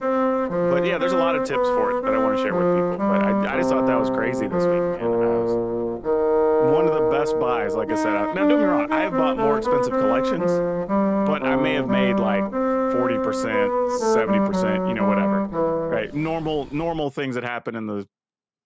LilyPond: \new Staff \with { instrumentName = "bassoon" } { \time 4/4 \tempo 4 = 120 c'4 f4 c'4 b4 | c'4 f4 g4 c4~ | c4 f4 ais,2 | dis2.~ dis8. dis'16~ |
dis'8. d'4 dis'8 c'8 a8 b8 c'16~ | c'8. f4 g4 c4 g16~ | g4 c'2 b4 | a8 g8 fis4 g4 e4 | }